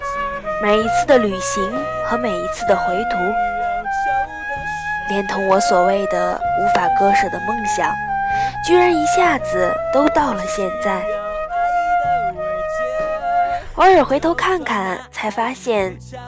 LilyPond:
\new Staff \with { instrumentName = "flute" } { \time 4/4 \tempo 4 = 141 cis''4 dis''4 f''8 dis''8 cis''4 | dis''2 f''2~ | f''4 g''4 gis''2~ | gis''4 f''4 dis''4 f''4 |
g''4 gis''2 g''4 | gis''4 f''4 dis''4 e''4 | dis''2. f''4~ | f''4 dis''2 f''4 | }